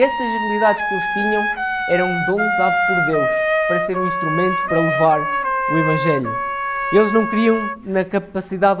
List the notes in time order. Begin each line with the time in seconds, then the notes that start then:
0.00 A#5
0.78 G#5
1.56 F#5
2.37 F5
3.12 D#5
3.93 C#5
4.68 D#5
5.10 C#5
5.44 C5
6.23 C#5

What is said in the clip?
essas habilidades que eles tinham eram um dom dado por Deus para ser um instrumento para levar o Evangelho. Eles não criam na capacidade